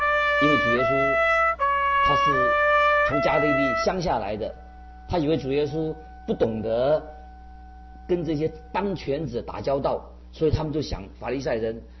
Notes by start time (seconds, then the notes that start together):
0.00 D5
0.77 E5
1.59 C#5
2.32 D5
3.11 E5
3.87 F#5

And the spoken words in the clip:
因为主耶稣他是从加利利乡下来的，他以为主耶稣不懂得跟这些当权者打交道，所以他们就想法利赛人